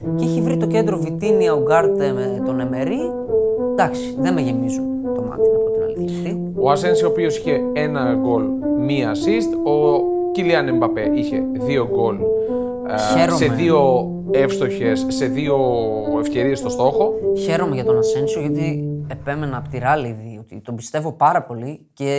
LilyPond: \new Staff \with { instrumentName = "tuba" } { \time 4/4 \tempo 4 = 101 e2 a4 g4 | c'4 b8 a8 b4 c'4~ | c'8 b8 a4 f4 g8 a8~ | a8 b4 c'4 d'4 e'8~ |
e'8 f'4. e'8 d'8 c'8 b8 | g8 a8 b4 c'4 f4 | g4 c'4 cis'4 d'8 cis'8 | b8 a8 g4 a4 d4 | }